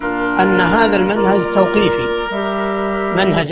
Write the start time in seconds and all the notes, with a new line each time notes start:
0.00 A#2 D4 F4 A#4
1.13 A#3 F4 A#4 D5
2.30 G3 G4 E5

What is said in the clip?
أن هذا المنهج توقيفي. منهج